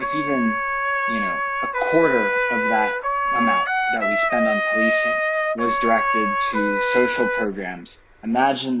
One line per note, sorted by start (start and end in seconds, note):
0.00 1.73 C#5
1.73 3.01 B4
3.03 3.66 C#5
3.66 3.98 F#5
4.00 4.30 E5
4.30 5.57 D#5
5.58 6.53 C#5
6.53 7.49 B4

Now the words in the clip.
if even you know a quarter of that amount that we spend on policing was directed to social programs, imagine